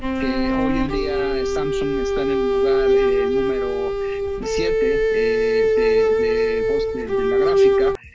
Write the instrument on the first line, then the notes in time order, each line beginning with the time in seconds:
viola
0.00 C4
0.89 G4
4.42 A4
7.07 G4